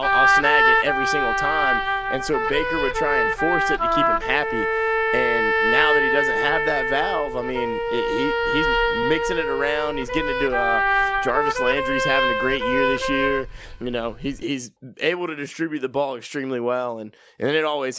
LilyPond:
\new Staff \with { instrumentName = "oboe" } { \time 4/4 \tempo 4 = 143 g'4 a'4 g'2~ | g'4. a'8 b'4 a'4 | g'4 e'4 a'2~ | a'1~ |
a'2 ais'2~ | ais'1 | b'4 g'2 a'8 b'8 | c''2 b'4 c''4 | }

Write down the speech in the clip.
will I'll snag it every single time. And so Baker would try and force it to keep him happy. And now that he doesn't have that valve, I mean, it, he he's mixing it around. He's getting into uh, Jarvis Landry's having a great year this year. You know, he's he's able to distribute the ball extremely well, and and it always